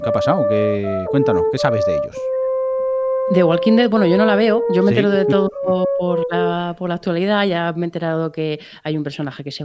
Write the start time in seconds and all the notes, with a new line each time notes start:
0.00 D5
0.82 E5
1.06 A4
1.56 D5
2.12 C5
3.93 B4
4.43 A#4
4.97 G#4
5.52 C#5
6.05 B4
6.30 A4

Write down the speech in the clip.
¿Qué ha pasado? ¿Qué, cuéntanos, ¿qué sabes de ellos? De Walking Dead, bueno, yo no la veo, yo me entero de todo por la, por la actualidad, ya me he enterado que hay un personaje que se